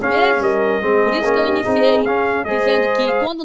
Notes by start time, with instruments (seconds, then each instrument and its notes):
0.00 tuba C#4, trombone C#4, horn G#4, trumpet F5
0.39 tuba G3, horn A#4, trumpet D#5
0.81 tuba G#3, trombone C4, horn G#4
1.22 tuba A#3, trombone C#4
1.44 horn G4
1.61 tuba C4, trombone D#4, horn G#4
2.04 tuba C#4, trombone C#4, trumpet F5
2.43 tuba G#3, trombone G#4, horn C5, trumpet D#5
3.07 trumpet F5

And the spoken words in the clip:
vezes, por isso que eu iniciei dizendo que quando